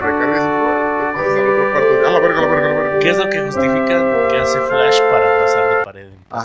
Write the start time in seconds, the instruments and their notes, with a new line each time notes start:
0.00 tuba D4, trombone F#4, horn A4, trumpet D5
1.16 tuba G3, trombone G4, horn B4
1.75 tuba A3, horn C5
2.38 tuba B3, horn D5
2.92 tuba G3
3.53 tuba C4, horn C5, trumpet E5
4.12 tuba A#3
4.69 tuba A3, trombone A4, trumpet F5